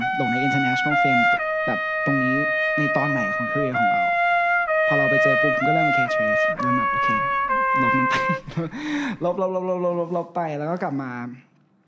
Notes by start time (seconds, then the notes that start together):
0.00 F#5
0.91 F5
1.38 D#5
3.73 F5
4.67 D#5
5.60 F5
6.07 D#5
6.58 C#5
7.48 C5